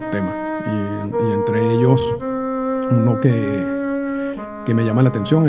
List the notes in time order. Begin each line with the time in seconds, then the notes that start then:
0.00 D#4
1.11 A#3
2.18 C4
3.27 C#4
4.36 G#3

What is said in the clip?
tema y entre ellos uno que que me llama la atención